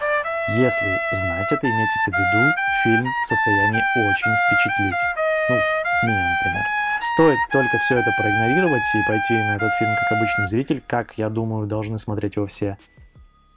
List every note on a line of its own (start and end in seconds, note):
0.00 0.23 D5
0.24 1.63 E5
1.63 2.10 A5
2.11 2.56 F5
2.56 3.03 G5
3.04 3.27 A#5
3.29 3.72 A5
3.72 4.19 G5
4.21 4.68 F5
4.68 4.91 G5
4.91 5.15 F5
5.16 5.84 D#5
5.84 6.07 F5
6.07 6.53 G5
6.53 7.00 G#5
7.00 7.47 A#5
7.49 7.95 G#5
7.95 8.65 G5
8.65 9.11 G#5
9.11 9.58 G5
9.59 10.52 F5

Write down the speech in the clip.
Если знать это, иметь это в виду, фильм в состоянии очень впечатлить. Ну, меня, например. Стоит только все это проигнорировать и пойти на этот фильм как обычный зритель, как, я думаю, должны смотреть его все.